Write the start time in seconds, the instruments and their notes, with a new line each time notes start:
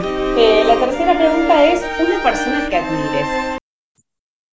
0.00 cello C4, viola D#4, violin G4 D#5
0.87 cello A#3, viola D4, violin A#4 F5
1.80 cello D#4, viola D#4, violin G5
2.28 cello D4
2.71 cello C4, violin C5 A5